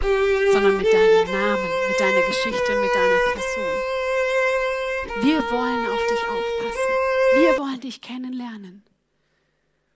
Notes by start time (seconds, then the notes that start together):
0.02 G4
0.83 A4
1.26 C5
2.51 B4
3.36 C5
5.08 A#4
6.75 C5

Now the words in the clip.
sondern mit deinem Namen, mit deiner Geschichte und mit deiner Person. Wir wollen auf dich aufpassen. Wir wollen dich kennenlernen.